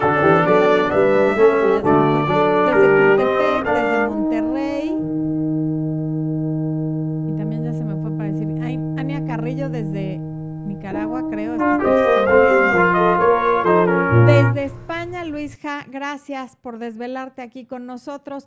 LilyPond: <<
  \new Staff \with { instrumentName = "trumpet" } { \time 4/4 \tempo 4 = 132 a'4 d''4 e''2 | d''2 ais'4 dis''4 | f''4 g''2.~ | g''1~ |
g''1~ | g''1~ | g''2 dis''4 f''4~ | f''8 dis''8 cis''4 c''8 ais'4. | }
  \new Staff \with { instrumentName = "horn" } { \time 4/4 fis'8 g'8 a'4 b'4 a'8 g'8 | fis'4 a'4 g'2 | ais'1~ | ais'1~ |
ais'1~ | ais'1~ | ais'2 c''2 | ais'8 a'8 ais'4 a'4 f'4 | }
  \new Staff \with { instrumentName = "trombone" } { \time 4/4 d'2. cis'4 | a4 d'2 c'4 | d'4 dis'2.~ | dis'1~ |
dis'1~ | dis'1~ | dis'4. f'8 g'4 c'4 | f'2 dis'8 cis'4. | }
  \new Staff \with { instrumentName = "tuba" } { \time 4/4 d8 e8 fis4 g4 a4 | d4 fis4 g4 c'4 | ais4 dis'2 dis4~ | dis1~ |
dis1~ | dis1 | dis'4. d'8 c'8 ais8 a8 g8 | f4 ais4 f4 ais,4 | }
>>